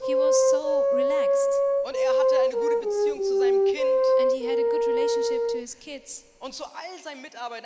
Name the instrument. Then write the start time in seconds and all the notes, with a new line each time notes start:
horn
0.00 C5
0.61 C#5
1.89 C5
2.52 A#4
2.82 G#4
3.16 G4
3.77 C5
4.40 A#4